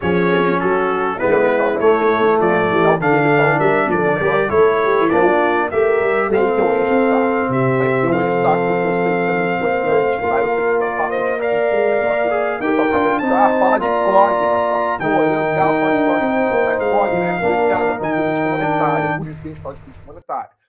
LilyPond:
<<
  \new Staff \with { instrumentName = "trumpet" } { \time 4/4 \tempo 4 = 100 cis''4 a'4 b'4 cis''4 | d''4 f''4 e''8 d''4 cis''8~ | cis''8 d''4 e''4 f''4.~ | f''8 e''4 f''2~ f''8~ |
f''2 d''8 dis''8 f''4~ | f''4 g''4 a''4 ais''4~ | ais''4 g''2. | f''2 g''2 | }
  \new Staff \with { instrumentName = "horn" } { \time 4/4 gis'4 fis'4 e'2 | f'8 g'8 a'4 ais'8 a'8 ais'8 a'8 | g'8 f'4 ais'4 a'4.~ | a'8 g'4 a'2~ a'8 |
c''4 ais'4. c''8 d''4~ | d''4 ais'4 c''4 d''4~ | d''4 ais'2 c''4~ | c''4 ais'2. | }
  \new Staff \with { instrumentName = "trombone" } { \time 4/4 cis'2 b4 a4~ | a4 d'2 g'8 e'8~ | e'8 d'4 g'4 c'4.~ | c'1~ |
c'4 f'2 ais'4~ | ais'8 gis'8 g'8 f'8 dis'4 f'4~ | f'4 dis'2.~ | dis'4 d'4 dis'4 d'4 | }
  \new Staff \with { instrumentName = "tuba" } { \time 4/4 f4 fis4 gis4 a4 | f8 e8 d4 g8 f8 g8 a8~ | a8 ais4 a8 g8 a8 ais8 c'8~ | c'8 c4 f2~ f8 |
ais8 a8 ais2~ ais8 gis8 | ais4 dis'8 d'8 c'4 ais4~ | ais4 dis4 dis'8 d'8 c'8 ais8 | gis8 f8 ais4 dis2 | }
>>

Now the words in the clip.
Porque ele geralmente fala nas entrelinhas e tal, e ele falou do quê? Um negócio que eu sei que eu encho o saco, mas eu encho o saco porque eu sei que isso é muito importante, tá? Eu sei que foi um papo difícil, que é um negócio, o pessoal fica perguntando, ah, fala de Cogna, pô, é legal falar de Cogna, mas Cogna é influenciada por política monetária, por isso que a gente fala de política monetária.